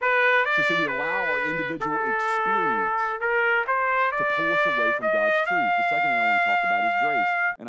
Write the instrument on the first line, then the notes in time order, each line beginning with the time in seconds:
trumpet
0.01 B4
0.45 D5
0.87 B4
1.80 A4
3.20 A#4
3.67 C5
4.11 D5
5.01 D#5
5.45 F5